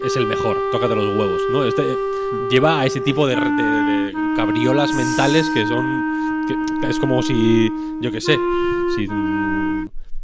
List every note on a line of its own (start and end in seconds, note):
0.00 3.27 G4
3.30 4.10 D4
4.10 8.21 D#4
8.22 9.04 F4
9.04 9.86 D#4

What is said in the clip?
es el mejor. Tócate los huevos, ¿no? Este eh, lleva a ese tipo de, re- de- de cabriolas mentales que son. que es como si. Yo qué sé. Si. mm,